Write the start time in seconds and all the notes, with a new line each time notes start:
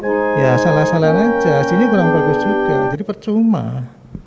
0.00 G#3 D#4 C5 G#5
1.00 A#3 C#4 A#4 G5
1.94 B3 D4 G#4
2.42 G4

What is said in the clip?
ya salah-salah aja hasilnya kurang bagus juga jadi percuma